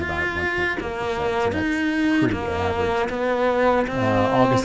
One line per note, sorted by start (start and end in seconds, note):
0.00 0.77 F4
0.80 1.52 A#3
1.52 2.29 D#4
2.31 3.08 A#3
3.09 3.86 B3
3.87 4.64 C4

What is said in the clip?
about 1.4%. So that's pretty average. Uh, August